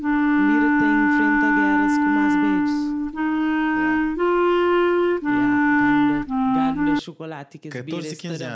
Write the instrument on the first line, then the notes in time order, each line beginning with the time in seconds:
clarinet
0.00 D4
3.13 D#4
4.16 F4
5.21 D4
6.25 C4
6.74 D4